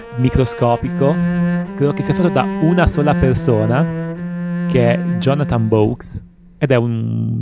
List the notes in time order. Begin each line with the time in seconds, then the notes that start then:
0.00 A#3
0.85 F3
1.66 G3
2.93 F3
3.35 E3
4.15 F3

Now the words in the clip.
microscopico, credo che sia fatto da una sola persona, che è Jonathan Bowes, ed è un...